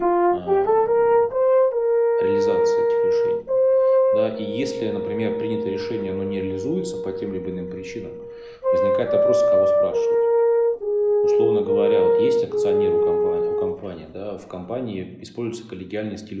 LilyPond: \new Staff \with { instrumentName = "horn" } { \time 4/4 \tempo 4 = 139 f'4 g'8 a'8 ais'4 c''4 | ais'1 | c''2 ais'2~ | ais'1~ |
ais'1 | c''4 d''2 ais'4~ | ais'4 gis'2 ais'4~ | ais'4 gis'2. | }